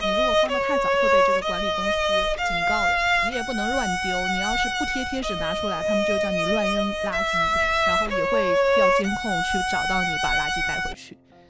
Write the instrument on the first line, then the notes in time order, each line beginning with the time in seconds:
violin
0.00 D#5
0.48 C#5
1.41 D#5
2.37 F5
3.31 F#5
5.22 D#5
7.12 E5
8.10 C#5
9.03 F#5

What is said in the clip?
你如果放的太早，会被这个管理公司警告的。你也不能乱丢，你要是不贴贴纸拿出来，他们就叫你乱扔垃圾，然后也会调监控去找到你，把垃圾带回去。